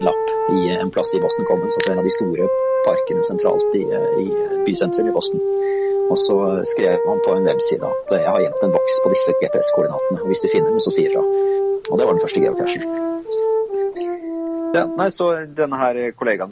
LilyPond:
\new Staff \with { instrumentName = "horn" } { \time 4/4 \tempo 4 = 127 a'2 ais'2~ | ais'4 c''4. ais'8 gis'4 | ais'4 gis'8 g'8 f'4 g'4~ | g'2 ais'2~ |
ais'8 c''8 d''4 c''2 | d''4 c''8 ais'8 a'4 g'4~ | g'4 a'4 g'8 f'8 e'4 | a'4 g'8 f'8 e'2 | }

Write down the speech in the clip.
lapp i en plass i Boston Commons, altså en av de store parkene sentralt i, i bysentrum i Boston. Og så skrev han på en webside at jeg har gjemt en boks på disse GPS-koordinatene, og hvis du finner den, så si ifra. Og det var den første geocachen. Ja, nei, så denne her Kollegaen